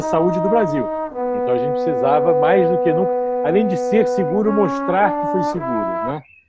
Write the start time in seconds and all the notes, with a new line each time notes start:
0.00 D#4
1.11 B3
4.43 C#4
4.99 D4
5.56 E4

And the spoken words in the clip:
saúde do Brasil. Então a gente precisava, mais do que nunca, além de ser seguro, mostrar que foi seguro. Né?